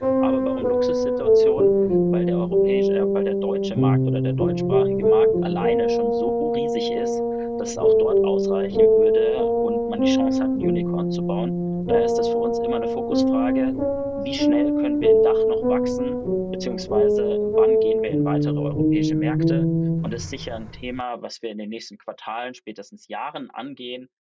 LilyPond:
\new Staff \with { instrumentName = "tuba" } { \time 4/4 \tempo 4 = 96 c'4 b4 a8 g8 f4 | g2 c4 f8 g8 | a8 f8 ais2.~ | ais8 a8 g4 a4 ais4 |
c'4 f2 ais4~ | ais4 c'4 cis'4 d'4 | a4 b4 fis4 gis4 | a4 d4 dis4 e4 | }